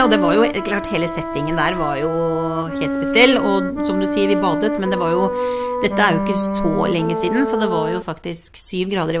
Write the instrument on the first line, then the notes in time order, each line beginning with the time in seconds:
bassoon
0.00 D4
0.55 E4
2.65 C#4
3.75 D4
4.82 B3
5.88 G3
6.96 A3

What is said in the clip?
Og det var jo klart, hele settingen der var jo helt spesiell. Og som du sier, vi badet, men det var jo Dette er jo ikke så lenge siden, så det var jo faktisk syv grader i